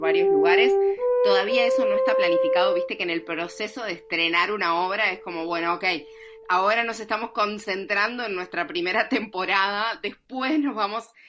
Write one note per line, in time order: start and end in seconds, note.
0.00 0.97 G4
0.97 1.46 B4
1.47 2.91 C5
2.91 9.69 A4